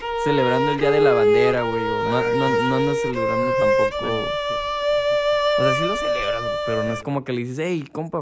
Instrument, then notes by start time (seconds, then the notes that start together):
violin
0.00 A#4
0.80 G#4
1.57 A#4
3.13 C5
3.91 D5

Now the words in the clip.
celebrando el Día de la Bandera, güey. O no, Ah, no, no andas celebrando tampoco... Bueno, fíjate. sí se. O sea, sí lo celebras, güey, pero no es como que le dices, hey, compa,